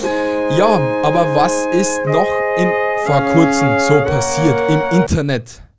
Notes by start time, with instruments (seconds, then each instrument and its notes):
0.00 double bass G#3, saxophone D#4, horn C5, trumpet G#5
2.04 saxophone G#4, trumpet D#5
3.04 double bass C#4, horn C#5, trumpet F5
4.05 double bass A#3, saxophone A#4, trumpet F#5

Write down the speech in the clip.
ja, aber was ist noch in vor kurzem so passiert im Internet,